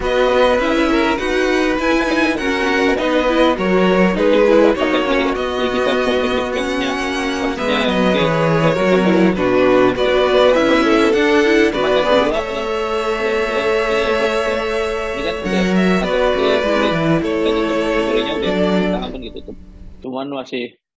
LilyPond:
<<
  \new Staff \with { instrumentName = "violin" } { \time 4/4 \tempo 4 = 101 dis''4 e''4 fis''4 gis''4 | fis''4 dis''4 cis''4 b'4 | cis''4 dis''2 fis''4~ | fis''8. e''8 dis''8 cis''2 b'16~ |
b'8. d''4 e''4 fis''4 d''16~ | d''8. e''2.~ e''16~ | e''2 fis''8 e''8 d''4~ | d''4 cis''2 d''4 | }
  \new Staff \with { instrumentName = "violin" } { \time 4/4 b'4. ais'8 b'2 | ais'4 b'4 ais'4 gis'4 | fis'1~ | fis'8. b'2 ais'4 fis'16~ |
fis'8. b'4. a'4. b'16~ | b'8. cis''2.~ cis''16~ | cis''2. b'4~ | b'4 a'2. | }
  \new Staff \with { instrumentName = "viola" } { \time 4/4 fis'4 e'4 fis'4 e'8 dis'8 | cis'4 dis'8 e'8 fis'4 dis'8 e'8 | dis'8 cis'8 b2 cis'4~ | cis'8. b4 gis'4 fis'8 e'8 d'16~ |
d'8. fis'4 e'4 d'8 e'8 fis'16~ | fis'16 gis'8 a'2.~ a'16~ | a'2 ais'4 fis'4 | e'2. d'4 | }
  \new Staff \with { instrumentName = "cello" } { \time 4/4 b4 cis'4 dis'4 e'4 | fis'4 b4 fis4 gis4 | ais4 b2~ b8. ais16~ | ais8. gis8 fis8 e4 fis4 b,16~ |
b,8. b4 cis'4 d'4 b16~ | b8. a2.~ a16~ | a2 fis4 b8 a8 | gis8 e8 a2 fis4 | }
>>